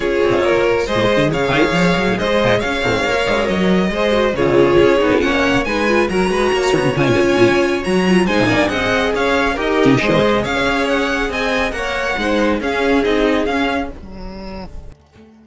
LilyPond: <<
  \new Staff \with { instrumentName = "violin" } { \time 4/4 \tempo 4 = 138 cis''2 dis''4 f''4~ | f''4 dis''4 f''2 | dis''2 cis''2 | fis''4 gis''4 ais''2 |
gis''2 ais''4 gis''4 | fis''4 f''4 dis''2 | f''4 fis''4 gis''4 fis''4~ | fis''4 f''4 dis''4 f''4 | }
  \new Staff \with { instrumentName = "violin" } { \time 4/4 gis'4 ais'4 c''4 cis''4~ | cis''4 c''4 cis''2~ | cis''4 c''4 gis'2 | cis''4 b'4 ais'8 b'8 cis''4~ |
cis''2. c''8 d''8 | dis''4 cis''4 ais'4 c''4 | cis''2 dis''4 cis''4 | c''4 gis'2. | }
  \new Staff \with { instrumentName = "viola" } { \time 4/4 f'2 gis'2~ | gis'2. ais'4~ | ais'4 gis'8 fis'8 f'4. dis'8 | cis'4 dis'8 f'8 fis'2 |
f'2 fis'8 f'8 dis'4 | gis'2 g'4 gis'4~ | gis'2. ais'4 | dis'4 cis'4 dis'4 cis'4 | }
  \new Staff \with { instrumentName = "cello" } { \time 4/4 cis'8 c'8 ais4 gis4 cis8 dis8 | f8 fis8 gis4 cis'8 c'8 ais8 gis8 | fis4 gis4 cis4 cis'8 b8 | ais4 gis4 fis8 gis8 ais8 b8 |
cis'2 fis4 gis8 ais8 | c'4 cis'4 dis'4 gis4 | cis'2 c'4 ais4 | gis4 cis'4 c'4 cis'4 | }
>>